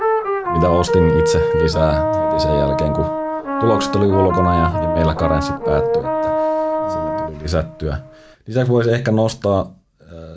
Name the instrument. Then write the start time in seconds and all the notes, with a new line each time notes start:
trombone
0.00 A4
0.24 G4
0.45 F4
0.87 A#4
1.72 D#4
3.44 C#4
4.08 D#4
4.29 F4
4.72 D#4
5.19 C#4
5.59 A#3
6.02 D#4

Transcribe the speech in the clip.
mitä ostin itse lisää heti sen jälkeen, kun tulokset oli ulkona ja, ja meillä karenssit päättyi, että mm. siinä tuli lisättyä. Lisäksi voisi ehkä nostaa äh,